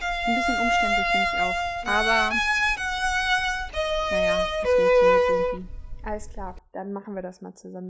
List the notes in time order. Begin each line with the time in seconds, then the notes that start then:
0.00 F5
1.85 F#5
2.30 G#5
2.77 F#5
3.73 D#5
4.64 B4